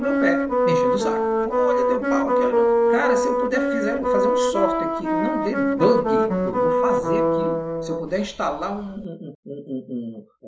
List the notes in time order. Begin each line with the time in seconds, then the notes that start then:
0.00 C#4
0.48 B3
0.98 A3
1.49 B3
2.00 C#4
2.26 B3
2.50 A#3
3.00 B3
3.51 C#4
4.02 B3
4.52 E4
5.03 D#4
5.51 C#4
5.78 B3
6.03 A3
6.28 F#3
6.51 B3
7.02 E3